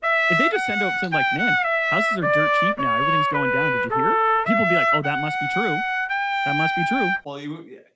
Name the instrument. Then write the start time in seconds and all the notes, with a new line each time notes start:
trumpet
0.02 E5
0.52 F#5
1.11 G5
1.38 F#5
1.63 E5
2.21 D5
2.77 C#5
3.33 B4
3.90 A4
4.45 E5
5.03 F#5
6.09 G5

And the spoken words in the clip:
If they just send out something like, man, houses are dirt cheap now. Everything's going down. Did you hear? People be like, "Oh, that must be true. That must be true." Well, you, yeah,